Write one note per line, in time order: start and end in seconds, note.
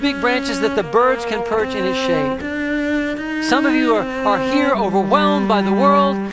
0.00 0.79 C#4
0.79 1.58 A#3
1.59 2.38 C4
2.40 3.17 D4
3.17 3.95 D#4
3.95 4.73 C4
4.73 6.31 G3